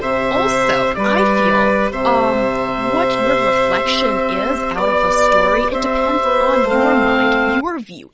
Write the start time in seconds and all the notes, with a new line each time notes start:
0.00 C3 G4 C5 E5
0.94 G3 B4 D5
1.91 C3 C5 E5
3.83 C4
4.75 B3 D5
5.71 C4 C5 E5
6.22 B3
6.64 A3 C4 F5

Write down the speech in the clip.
also, I feel um, what your reflection is out of a story, it depends on your mind, your view.